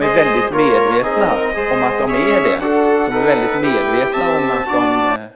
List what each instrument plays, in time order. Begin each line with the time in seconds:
0.00 bassoon G#3, trombone G#4, viola C5, trumpet D#5
0.52 bassoon A#3, trombone F4, viola A#4, trumpet C#5
1.02 bassoon C4, trombone D#4, viola G#4, trumpet D#5
1.29 viola A#4
1.53 bassoon G#3, trombone G#4, viola C5
2.07 bassoon C#4, viola C#5, trumpet E5
2.59 bassoon D4, trombone F#4, viola A4, trumpet F#5
3.11 bassoon D#4, trombone A4, viola B4
3.60 bassoon E4, trombone G4, trumpet G5
4.12 bassoon C4, viola E5, trumpet A5
4.65 bassoon D4, trombone F#4, viola D5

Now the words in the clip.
är väldigt medvetna om att de är det. Som är väldigt medvetna om att de eh,